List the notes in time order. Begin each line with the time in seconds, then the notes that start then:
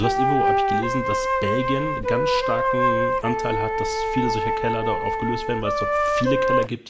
0.02 G4
0.82 C5
2.03 B4
2.40 C5
3.22 A4
5.63 D5
6.25 C5